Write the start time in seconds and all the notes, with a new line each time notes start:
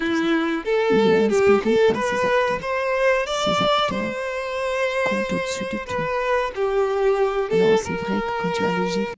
0.00 E4
0.64 A4
1.29 G4
1.64 A4
1.94 B4
2.61 C5
3.26 D5
3.90 C5
5.86 B4
6.55 G4
7.49 A4
7.84 A#4